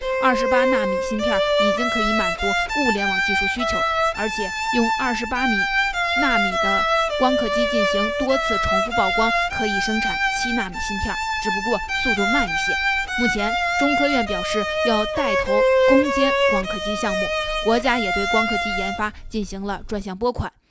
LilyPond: \new Staff \with { instrumentName = "violin" } { \time 4/4 \tempo 4 = 101 c''2 d''4 e''4 | f''8 a''8 g''4 e''4 a''4~ | a''4 g''4 f''4 e''4 | d''2 e''4 f''4 |
g''2 a''2 | g''8 f''8 g''4 fis''8 f''4. | dis''4. cis''8 c''4 cis''4 | dis''2 f''2 | }